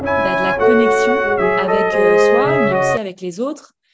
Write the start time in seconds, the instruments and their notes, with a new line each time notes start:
0.00 tuba C#4, trombone E4, horn C#5, trumpet G#5
0.59 tuba A3, trombone F#4, trumpet F#5
1.24 tuba G#3
1.37 tuba F#3, trombone G#4, trumpet E5
1.67 trombone A4, trumpet D#5
1.90 tuba G#3, trombone G#4, horn C5
2.44 tuba C#3, horn C#5, trumpet E5
2.70 trombone F#4, trumpet D#5